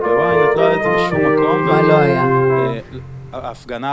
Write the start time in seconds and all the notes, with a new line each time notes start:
0.00 A#3 F4 A#4 D5
0.30 A3
0.56 G3 D#4 D#5
0.81 F3 F4 A4
1.09 D#3 G4 A#4 D5
1.37 C5
1.65 F3 A4
1.93 F4
2.19 C3 G4
2.48 E4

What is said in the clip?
בוויינט, לא היה את זה בשום מקום. מה ואני- לא היה? אה, ההפגנה